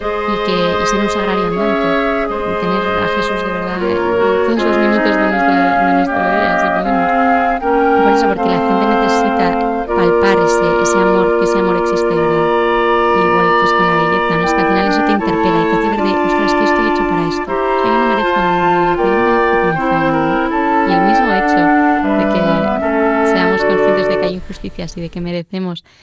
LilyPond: <<
  \new Staff \with { instrumentName = "flute" } { \time 4/4 \tempo 4 = 79 dis''2 e''4 dis''4~ | dis''4 cis''4 dis''4 f''4 | dis''4 f''4 g''4 f''4~ | f''4 d''2. |
ais''2. g''4 | a''2. ais''4 | a''4 g''2 a''8 g''8 | fis''4 e''2 d''4 | }
  \new Staff \with { instrumentName = "oboe" } { \time 4/4 c''2 cis''4 c''4~ | c''4 ais'4 gis'2 | g'4 gis'4 ais'4 c''4~ | c''4 ais'2. |
d''1 | cis''4 d''2 c''4~ | c''4 d''4 c''8 ais'8 a'4~ | a'4 b'4 a'2 | }
  \new Staff \with { instrumentName = "clarinet" } { \time 4/4 gis'1~ | gis'4 f'8 fis'8 f'8 dis'8 cis'4 | ais4 c'4 cis'4 c'4~ | c'4 f'2.~ |
f'2. e'8 d'8 | e'4 f'2 g'4 | f'2 e'2 | d'4. cis'16 b16 cis'4 fis'4 | }
  \new Staff \with { instrumentName = "bassoon" } { \time 4/4 gis2 cis'4 gis4~ | gis4 ais4 c'4 cis'4~ | cis'4 c'4 ais4 a4~ | a4 ais2.~ |
ais1 | a4 d'2 e'4 | f'4 ais4 c'4 cis'4 | d'4 g4 a4 d4 | }
>>